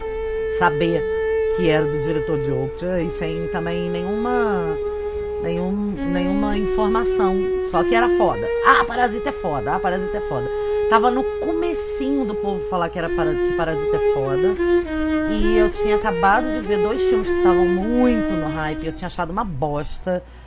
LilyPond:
\new Staff \with { instrumentName = "viola" } { \time 4/4 \tempo 4 = 101 a'1~ | a'4 gis'2.~ | gis'2 cis'4 fis'4~ | fis'4 f'4 ais'4 gis'4~ |
gis'1~ | gis'2 f'4 gis'4 | fis'8 f'8 dis'4 f'8 gis'8 ais'8 dis'8 | gis'8 fis'8 f'4 dis'2 | }